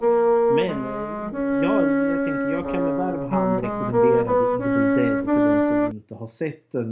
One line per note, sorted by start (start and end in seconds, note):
0.00 0.65 A#3
0.67 1.31 G#3
1.31 2.62 C#4
2.62 3.28 C#3
3.30 3.61 F#3
3.61 3.92 G#3
3.92 4.24 A#3
4.25 4.58 B3
4.58 5.23 C#4
5.25 5.91 D4